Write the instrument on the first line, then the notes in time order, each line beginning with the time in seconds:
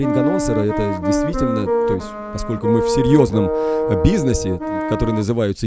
bassoon
0.00 D4
0.67 D#4
1.01 D4
1.32 C4
1.64 A#3
1.97 G#3
2.61 A#3
3.31 D#3
4.59 D#4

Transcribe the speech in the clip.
ринг-анонсера это действительно, то есть, поскольку мы в серьезном бизнесе, который называется